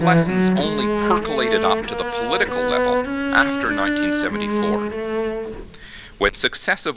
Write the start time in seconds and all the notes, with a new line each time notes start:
0.00 E3
0.26 F#3
0.62 G#3
1.23 A3
1.85 A#3
2.47 B3
3.04 C#4
3.67 D4
4.29 G#3
4.91 A3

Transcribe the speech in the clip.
lessons only percolated up to the political level after 1974 when successive